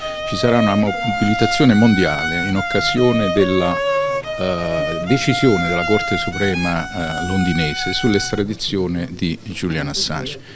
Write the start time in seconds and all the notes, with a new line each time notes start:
0.00 D#5
0.86 F5
1.69 F#5
2.55 F5
2.96 D#5
3.38 C#5
4.23 D#5
5.06 F5
6.32 F#5
6.53 G#5
6.76 F#5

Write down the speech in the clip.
ci sarà una mobilitazione mondiale in occasione della eh, decisione della Corte Suprema uh, londinese sull'estradizione di Julian Assange.